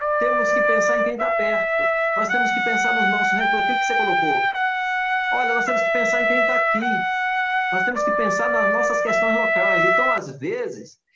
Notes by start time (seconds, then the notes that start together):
0.00 D5
1.18 E5
2.29 F#5
3.40 G5
4.53 F#5
5.67 E5
6.80 F#5
7.95 D5
9.06 E5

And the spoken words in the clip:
temos que pensar em quem está perto, nós temos que pensar nos nossos recursos. Aquilo que você colocou. Olha, nós temos que pensar em quem está aqui, nós temos que pensar nas nossas questões locais. Então, às vezes,